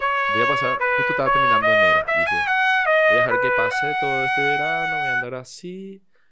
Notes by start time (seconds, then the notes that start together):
0.00 C#5
0.79 B4
1.24 C#5
1.61 D#5
2.07 E5
2.26 G#5
2.47 F#5
2.86 D#5
3.30 B4
3.71 F#5